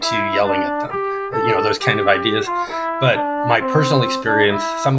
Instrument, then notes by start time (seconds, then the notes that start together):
trombone
0.01 E4
0.44 D4
0.90 G4
1.32 A4
1.80 G4
2.46 F4
2.69 E4
3.13 D4
3.58 C4
4.25 D4
4.48 E4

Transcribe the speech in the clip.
to you yelling at them? Uh, you know those kind of ideas. But my personal experience some